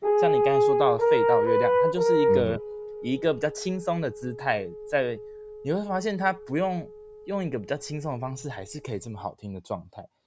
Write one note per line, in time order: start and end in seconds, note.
0.02 0.98 G#4
0.98 1.45 A#4
1.45 1.94 B4
1.96 2.44 A#4
2.44 9.27 G#4